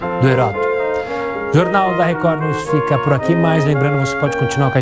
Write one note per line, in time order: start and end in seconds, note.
0.00 0.26 F3
0.00 0.50 C4
0.00 0.25 A4
0.00 1.58 F5
0.25 0.52 G3
0.25 0.52 A#4
0.53 1.04 A3
0.53 0.78 F4
0.53 1.05 C5
0.78 1.05 D#4
1.04 1.31 A#3
1.04 1.59 C#4
1.04 2.37 A#4
1.34 1.60 G#3
1.60 1.85 F#3
1.60 1.85 D#4
1.60 2.13 D#5
1.85 2.09 F3
1.85 2.11 F4
2.09 2.62 D#3
2.09 2.64 F#4
2.09 2.40 A#4
2.40 2.66 A4
2.40 2.65 C5
2.65 3.18 A#3
2.65 3.16 F4
2.65 3.18 A#4
2.65 3.18 C#5
3.16 3.70 C4
3.16 3.69 D#4
3.16 4.24 G#4
3.16 3.71 D#5
3.70 4.23 C#4
3.70 4.77 C#4
3.70 4.26 F5
4.23 4.77 A#3
4.23 4.77 A#4
4.23 4.77 G5